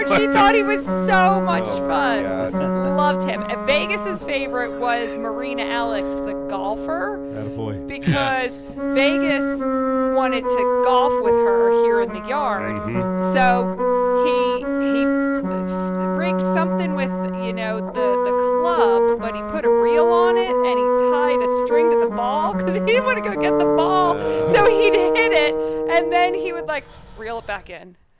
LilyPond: \new Staff \with { instrumentName = "bassoon" } { \time 4/4 \tempo 4 = 72 cis'4 fis4 cis4 fis4 | gis4 cis2.~ | cis2~ cis8 cis'4 c'8~ | c'8 b4 ais4 gis4 fis8~ |
fis8 b4 cis'4 fis4.~ | fis4. b4 ais8 gis8 ais8~ | ais8 b4. ais8 gis8 fis8 gis8 | d4 dis2. | }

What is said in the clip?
And she thought he was so much Oh, my fun. God. Loved him. And Vegas's favorite was Marina Alex, the golfer, Attaboy. because Vegas wanted to golf with her here in the yard. Mm-hmm. So he, he, f- rigged something with you know the the club but he put a reel on it and he tied a string to the ball because he didn't want to go get the ball so he'd hit it and then he would like reel it back in